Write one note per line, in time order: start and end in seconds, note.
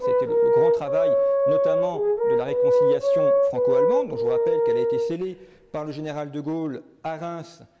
0.00 0.26 B4
0.26 0.81 A#4
0.84 1.93 C#5
1.93 2.17 G#4
2.17 2.44 A#4
2.46 3.00 B4
3.00 3.53 C#5
3.53 4.07 B4
4.08 5.17 A#4